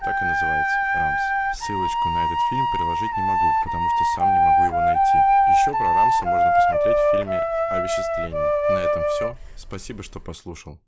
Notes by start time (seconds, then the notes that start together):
0.00 G5
1.60 A#5
3.12 A5
3.66 A#5
4.18 G5
4.71 F5
4.93 G5
5.71 A5
6.24 F5
6.72 D5
7.26 E5
8.32 D5